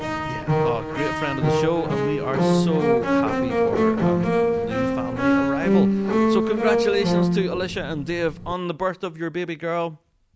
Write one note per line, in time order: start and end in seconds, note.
0.00 0.47 D#4
0.47 0.94 D#3
0.95 1.42 D#4
1.42 1.88 D#3
1.88 2.35 G#3
2.37 2.79 F3
2.79 3.02 A#3
3.03 3.26 C#4
3.28 3.49 C4
3.49 3.73 A#3
3.75 3.99 A3
4.00 4.23 F3
4.23 4.69 A#3
4.69 5.16 C4
5.17 5.62 C#4
5.62 6.09 G3
6.11 6.57 A3
6.57 7.03 A#3
7.03 7.50 F3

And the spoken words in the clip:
yeah, oh, great friend of the show, and we are so happy for um, the new family arrival. So, congratulations to Alicia and Dave on the birth of your baby girl.